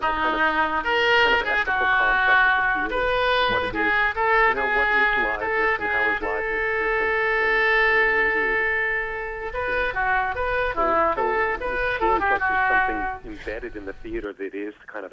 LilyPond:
\new Staff \with { instrumentName = "oboe" } { \time 4/4 \tempo 4 = 145 dis'2 ais'4. gis'8 | fis'2. b'4~ | b'4 gis'4 a'4 gis'4~ | gis'4 a'4 gis'4 a'4~ |
a'1~ | a'2. b'4 | fis'4 b'4 e'4 a'4 | b'4 a'8 g'8 fis'2 | }